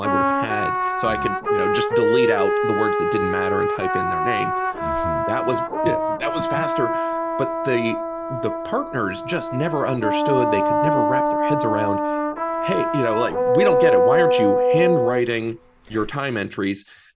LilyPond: \new Staff \with { instrumentName = "trombone" } { \time 4/4 \tempo 4 = 126 cis'4 fis'2 gis'4 | ais'4 gis'2. | fis'2 e'2 | dis'4 e'2.~ |
e'1~ | e'4 d'2.~ | d'2 e'2 | b1 | }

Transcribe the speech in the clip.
i would have had so i Mm-hmm. could you know just delete out the words that didn't matter and type in their name Mhm. that was yeah, that was faster but the the partners just never understood they could never wrap their heads around hey you know like we don't get it why aren't you handwriting your time entries